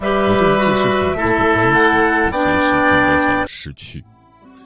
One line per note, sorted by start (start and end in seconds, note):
0.00 1.13 G3
0.00 0.58 G4
0.00 1.17 B4
0.00 1.73 E5
0.58 1.15 F#4
1.14 2.29 A3
1.14 2.32 E4
1.14 2.31 A4
1.73 2.30 F#5
2.30 3.45 B3
2.30 3.47 D4
2.30 3.46 D5
2.30 3.46 G5